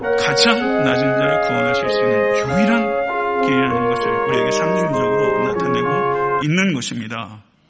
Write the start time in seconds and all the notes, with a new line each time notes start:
0.00 A#3 A#4 C#5 F#5
0.60 C4 G#4
0.66 D#5
1.21 C#4 F5
1.53 C#5
1.83 G#3 C5 D#5
2.47 C#4 C#5 F5
3.08 F4 G#4
3.38 C4
3.68 A#3 A#4 C#5
4.00 G#3
4.29 G3 D#4
4.90 G#3 G#4 C5
5.21 G3
5.54 F3 C#4 C#5
5.83 C#3 F4
6.14 C5